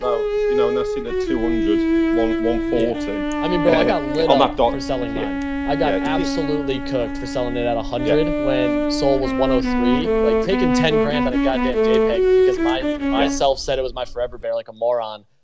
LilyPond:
\new Staff \with { instrumentName = "viola" } { \time 4/4 \tempo 4 = 143 gis'2~ gis'8 fis'8 e'4~ | e'2. d'4~ | d'2. cis'4~ | cis'1~ |
cis'2. d'4~ | d'2 c'4 b4 | a4 b4 a8 b8 cis'8 b8 | a4 fis'4 e'8 d'8 cis'4 | }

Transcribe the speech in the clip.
though, you know, and they're sitting at 200, 140. I mean, bro, I got lit up dot, for selling mine. I got absolutely you, cooked for selling it at 100 when Sol was 103. Like taking 10 grand on a goddamn JPEG because my myself said it was my forever bear like a moron